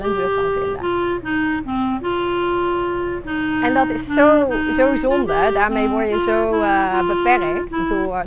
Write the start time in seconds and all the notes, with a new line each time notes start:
0.01 G4
0.79 F4
1.22 D#4
1.64 C4
2.01 F4
3.23 D#4
4.05 D4
4.47 D#4
5.07 F4
5.25 G4
5.66 C4
6.09 F4
6.48 E4
6.89 F4
7.68 E4